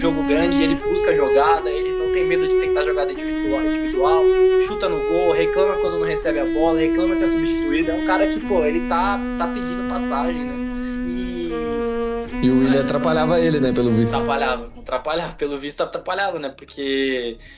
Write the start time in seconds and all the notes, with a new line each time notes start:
0.00 C#4
0.79 G#4
1.58 F#4
3.16 D#4
3.93 F#4
4.66 G#4
6.25 E4
7.82 D#4
8.41 B3
11.50 A#3
12.30 B3
13.87 A#3